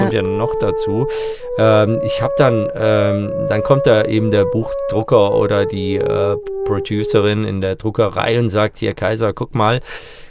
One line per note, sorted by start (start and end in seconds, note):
0.00 1.37 A4
1.39 1.84 B4
1.84 2.75 C#5
2.77 3.21 D5
3.21 4.13 C#5
4.14 4.59 B4
4.59 5.05 C#5
5.08 5.52 B4
5.52 5.73 A4
5.73 6.42 G#4
6.42 6.88 G4
6.89 7.35 G#4